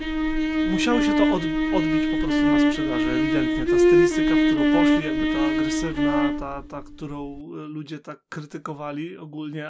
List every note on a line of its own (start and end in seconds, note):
0.00 0.91 D#4
0.91 1.36 D4
1.37 2.28 D#4
2.28 2.74 D4
2.74 3.66 D#4
3.66 4.10 F4
4.10 4.56 D#4
4.56 5.01 D4
5.01 5.93 D#4
5.95 6.41 D4